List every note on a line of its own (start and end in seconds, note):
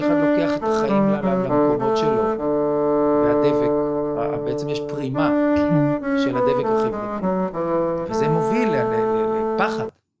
0.00 0.60 D4
0.61 0.87 A3
0.87 1.17 G3
1.22 1.47 F#3
1.47 1.77 D3
1.78 2.37 A3
2.37 5.07 D3
5.13 6.00 D4
6.00 6.30 C#4
6.32 6.62 B3
6.62 6.90 A3
6.90 7.20 G#3
7.21 7.51 F#3
7.52 8.08 E3
8.08 9.88 A3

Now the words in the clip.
אחד לוקח את החיים למקומות שלו והדבק בעצם יש פרימה כן. של הדבק החברתי וזה מוביל לפחד